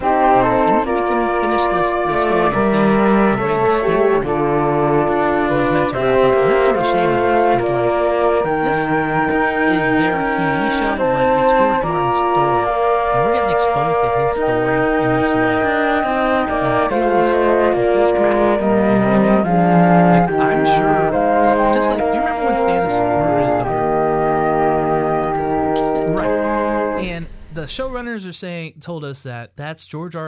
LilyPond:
<<
  \new Staff \with { instrumentName = "flute" } { \time 4/4 \tempo 4 = 71 c''4 d''2 e''4~ | e''4 d''2 e''4 | f''4 d''4 g''2~ | g''4 a''4 ais''4 f''4~ |
f''4 g''2. | f''8 dis''8 d''4 dis''4 f''4 | g''4 f''8 g''16 gis''16 f''2 | dis''2 ais'4 c''4 | }
  \new Staff \with { instrumentName = "flute" } { \time 4/4 g'8 a'8 ais'4 d''2 | cis''4 a'4. b'8 c''4~ | c''4 ais'2.~ | ais'4 c''4 d''2~ |
d''4 dis''2~ dis''8 d''8 | c''4 ais'2 gis'4 | g'4 c''4 ais'4. gis'8 | g'2. gis'4 | }
  \new Staff \with { instrumentName = "horn" } { \time 4/4 dis'4 f'2 ais'4 | a'8 g'8 f'2 g'4 | f'2 dis'2~ | dis'2 f'4 ais'4~ |
ais'2. dis'4 | f'2 ais8 c'8 d'4 | dis'2~ dis'8 c'8 d'4 | ais2 dis'2 | }
  \new Staff \with { instrumentName = "cello" } { \time 4/4 c'4 ais4. a8 g4 | a4 d4 d'4 c'8 ais8 | a4 ais4 dis4 dis'4 | cis'4 c'4 ais2~ |
ais4 dis'4. d'8 c'8 ais8 | a4 ais8 gis8 g4 f4 | dis4 gis4 ais4 ais,4 | dis2. gis4 | }
>>